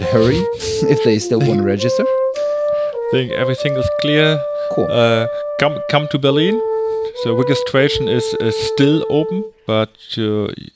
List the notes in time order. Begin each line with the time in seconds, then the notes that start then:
0.00 C5
0.28 A#4
0.59 A4
1.19 F4
1.77 C5
2.34 D5
2.93 A#4
3.27 C5
3.57 D5
6.24 A4
7.13 B4
7.75 A4